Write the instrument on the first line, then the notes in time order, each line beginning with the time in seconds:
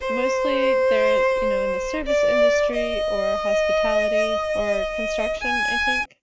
violin
0.00 C5
2.06 D5
2.72 D#5
5.40 G#5